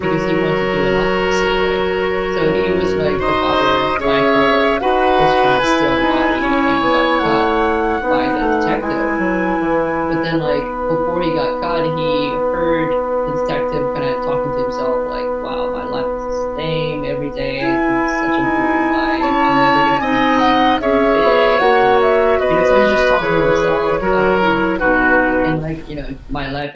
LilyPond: <<
  \new Staff \with { instrumentName = "flute" } { \time 4/4 \tempo 4 = 75 cis''1 | dis''4 e''4 fis''4 gis''4~ | gis''4 fis''2 gis''4~ | gis''4 fis''2.~ |
fis''1~ | fis''2 gis''2 | a''4 gis''8 fis''8 e''4 fis''8 e''8 | dis''4 cis''2 b'4 | }
  \new Staff \with { instrumentName = "oboe" } { \time 4/4 ais'1 | c''4 cis''4 b'2 | cis''2 b'2~ | b'1~ |
b'1~ | b'1 | cis''4 dis''4 cis''2 | b'2 ais'4 fis'4 | }
  \new Staff \with { instrumentName = "clarinet" } { \time 4/4 fis'1~ | fis'4 gis'4 fis'4 e'4~ | e'2 dis'4 e'4~ | e'4 dis'2.~ |
dis'1~ | dis'2 e'2~ | e'4 dis'4 gis'4 fis'4~ | fis'4 gis'4 fis'8 e'8 dis'4 | }
  \new Staff \with { instrumentName = "bassoon" } { \time 4/4 fis2. fis,4 | dis'4 cis'4 dis'4 e'8 dis'8 | cis'8 b8 a4 b8 a8 gis8 fis8 | e4 b2.~ |
b1~ | b2 e'4 dis'4 | cis'4 c'4 cis'8 b8 ais4 | b4 e4 fis4 b,4 | }
>>